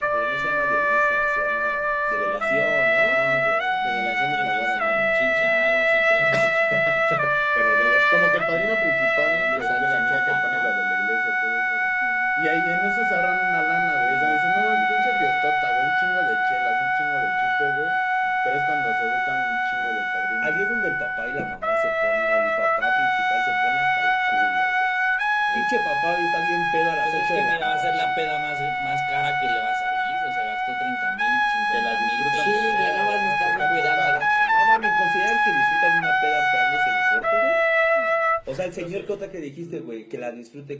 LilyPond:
\new Staff \with { instrumentName = "trumpet" } { \time 4/4 \tempo 4 = 50 d''2 e''4 fis''4 | e''2 d''4 e''4 | fis''1~ | fis''1~ |
fis''2 e''4 fis''4~ | fis''4 gis''2 fis''4~ | fis''2 gis''2 | fis''8 gis''16 a''16 gis''4 fis''4 e''4 | }